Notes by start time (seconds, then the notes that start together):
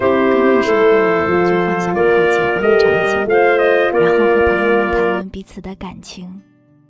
0.00 C4 E4 G4 C5
0.65 A3 A4
1.27 F3 F4
1.94 A#3 A#4 D5
2.61 A3 G4 D#5
2.91 G3
3.25 A3 F4 C5 F5
3.58 D#5
3.91 A#3 A#4 D5